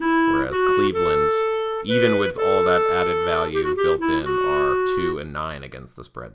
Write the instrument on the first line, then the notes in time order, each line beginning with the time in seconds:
clarinet
0.00 E4
0.49 F#4
0.91 A4
1.88 B4
2.36 A4
3.52 G4
3.63 F#4
3.75 G4
3.98 E4
4.22 F#4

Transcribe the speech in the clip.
whereas Cleveland, even with all that added value built in, are two and nine against the spread.